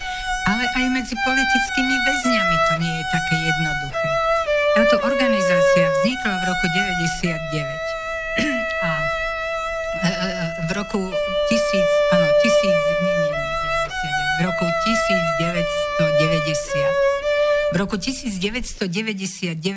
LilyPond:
\new Staff \with { instrumentName = "violin" } { \time 4/4 \tempo 4 = 108 fis''2 g''4 fis''4 | e''4 fis''2 e''4 | d''4 cis''2 fis''4~ | fis''4 e''2.~ |
e''1 | d''1 | e''4 fis''4 e''2 | d''2 cis''4 d''4 | }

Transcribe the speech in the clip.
Ale aj medzi politickými väzňami to nie je také jednoduché. Táto organizácia vznikla v roku 99. A v roku 1000, áno, 1000, nie, nie, nie, 99, v roku 1990. V roku 1999